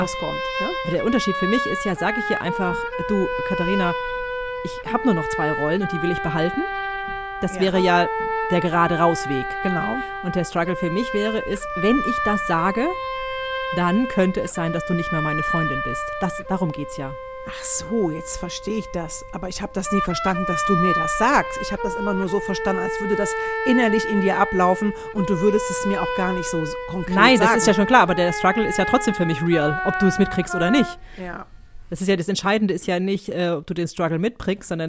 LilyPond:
\new Staff \with { instrumentName = "oboe" } { \time 4/4 \tempo 4 = 62 c''4 cis''4 gis'8 ais'8 b'4~ | b'4 a'4 g'2 | a'4 g'2 c''4 | d''4 c''2 d''4~ |
d''4 c''2.~ | c''8 d''16 e''16 d''4 c''8 ais'8 a'4~ | a'2 b'2 | a'4 gis'4. fis'4 f'8 | }